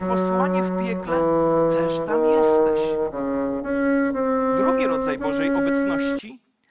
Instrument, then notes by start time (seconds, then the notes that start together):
bassoon
0.00 F#3
1.06 E3
2.07 D#3
3.11 C#3
3.62 C#4
4.13 C4
5.19 C#4